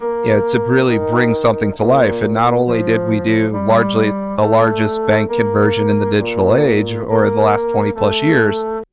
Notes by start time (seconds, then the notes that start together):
0.00 A#3
0.86 D#3
1.78 A#2
2.66 F3
3.51 G3
4.40 A3
5.28 A#3
6.17 A#2
7.09 A#3
7.94 A3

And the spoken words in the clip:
you know, to really bring something to life. And not only did we do largely the largest bank conversion in the digital age or in the last 20 plus years,